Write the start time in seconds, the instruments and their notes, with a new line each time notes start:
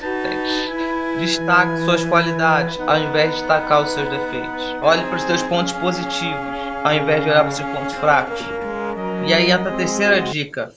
0.00 cello D#4, saxophone F#4, flute B4, clarinet A5
0.66 cello E4, saxophone E4, clarinet G#5
1.38 cello E3
2.74 cello B3, saxophone D#4, clarinet F#5
4.82 cello C4, flute G#4, clarinet G#5
5.50 cello C#4, saxophone C#4, clarinet F5
6.89 cello C#3
7.58 cello C#4
7.95 cello C4
8.27 cello A#3, flute A#4
8.62 cello G#3
8.95 cello F#3, clarinet D#5
9.65 cello G#3, saxophone C4, flute G#4
10.01 flute F#4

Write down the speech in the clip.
que tem. Destaque suas qualidades ao invés de destacar os seus defeitos. Olhe para os seus pontos positivos ao invés de olhar para os seus pontos fracos. E aí entra a terceira dica: